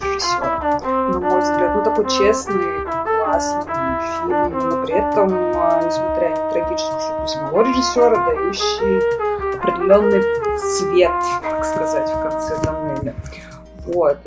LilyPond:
\new Staff \with { instrumentName = "trombone" } { \time 4/4 \tempo 4 = 147 g'8 f'8 e'8 d'8 c'4 d'4~ | d'4 c'4 g'4 e'8 a'8 | d'4 e'4. d'8 c'4 | d'4 dis'2.~ |
dis'2~ dis'8 f'4 dis'8 | f'8 g'8 gis'8 ais'4 gis'8 g'8 f'8 | g'16 gis'16 ais'4 gis'8 g'4 f'4 | dis'1 | }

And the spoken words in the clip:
режиссером. На мой взгляд, ну, такой честный, классный фильм, но при этом, а, несмотря на трагическую судьбу самого режиссера, дающий определенный свет, так сказать, в конце тоннеля. Вот.